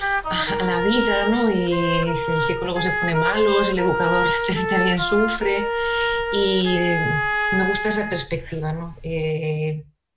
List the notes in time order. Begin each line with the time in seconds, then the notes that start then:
0.00 G4
0.24 D#4
0.46 A#4
1.70 C5
2.06 A#4
2.75 G#4
3.13 A#4
3.33 C5
3.77 A#4
4.54 A4
4.96 F4
5.40 A#4
6.64 G#4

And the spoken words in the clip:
la vida, ¿no? Y el psicólogo se pone malo, el educador también sufre. Y me gusta esa perspectiva, ¿no? Eh,